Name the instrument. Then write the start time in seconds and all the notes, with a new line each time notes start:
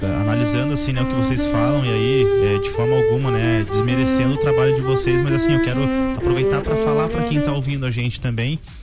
viola
0.00 D4
0.95 C4
1.37 D4
1.85 G4
2.74 A4
3.23 G4
3.41 E4
3.68 G4
3.87 C4
4.35 A4
4.81 G4
5.03 F4
5.28 E4
5.71 C4
6.21 F3
6.39 G3
6.65 A3
7.11 A#3
7.33 D4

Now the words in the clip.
Analisando assim, né, o que vocês falam e aí, é, de forma alguma, né, desmerecendo o trabalho de vocês, mas assim, eu quero aproveitar para falar para quem está ouvindo a gente também